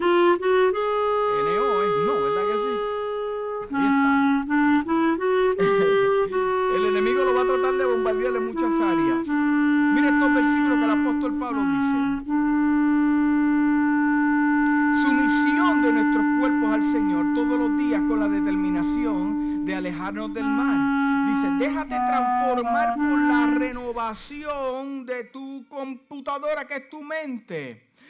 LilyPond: \new Staff \with { instrumentName = "clarinet" } { \time 4/4 \tempo 4 = 81 f'8 fis'8 gis'2.~ | gis'4 cis'4 d'8 e'8 fis'8 g'8~ | g'8 fis'2. e'8~ | e'8 d'2. cis'8~ |
cis'8 d'2.~ d'8~ | d'1~ | d'2.~ d'8 cis'8~ | cis'4. b4 ais8 d'4 | }